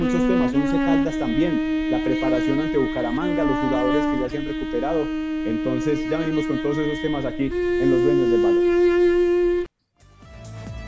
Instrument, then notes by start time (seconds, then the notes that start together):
viola
0.00 B3
0.53 C#4
1.07 D#4
3.20 D4
4.31 D#4
7.50 F4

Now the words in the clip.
muchos temas, Once Caldas también, la preparación ante Bucaramanga, los jugadores que ya se han recuperado. Entonces ya venimos con todos esos temas aquí en Los Dueños del Valor.